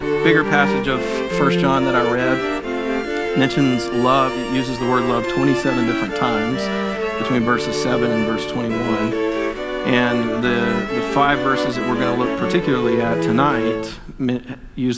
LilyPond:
<<
  \new Staff \with { instrumentName = "violin" } { \time 4/4 \tempo 4 = 138 a'4 ais'4 c''2 | d''4 e''4 f''2~ | f''4 ais''2. | a''4. g''8 f''4 e''4~ |
e''4 d''2. | e''4 cis''4 d''2 | e''2 d''4 e''8 d''8 | cis''4 b'2 cis''4 | }
  \new Staff \with { instrumentName = "violin" } { \time 4/4 fis'4 g'4 f'8 g'8 a'4 | ais'8 a'8 g'4 f'8 g'8 a'4 | d''2. c''4~ | c''8 d''8 e''4 d''2 |
cis''4 a'2. | b'4 a'8 g'8 fis'2 | b'4 a'8 g'8 fis'4 e'4~ | e'8 a'4. gis'4 a'4 | }
  \new Staff \with { instrumentName = "viola" } { \time 4/4 d'2 c'4 f'4~ | f'4 e'8 d'8 c'4 f'4~ | f'2. g'4 | f'4 e'4 a'4 ais'4 |
a'8 g'8 fis'2. | e'2 d'2~ | d'4 cis'4 d'4 b4 | cis'8 d'16 e'16 fis'4 e'2 | }
  \new Staff \with { instrumentName = "cello" } { \time 4/4 d4 g4 a4 f4 | ais4 c'8 ais8 a4 d'8 c'8 | ais2. e'4 | f'4 cis'4 d'4 g4 |
a4 d2. | gis4 a4 b4. a8 | g4 a4 b4 gis4 | a8 fis8 d8 b,8 e4 a,4 | }
>>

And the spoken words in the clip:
bigger passage of First John that I read mentions love, it uses the word love 27 different times between verses 7 and verse 21. And the, the five verses that we're going to look particularly at tonight use